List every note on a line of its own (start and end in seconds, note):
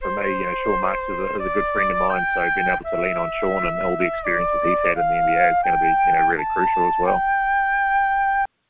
0.01 1.39 C5
1.39 2.09 D5
2.09 2.80 G5
2.83 4.23 E5
4.23 4.94 D5
4.95 5.62 F5
5.62 6.33 G5
6.36 7.06 A5
7.06 8.45 G5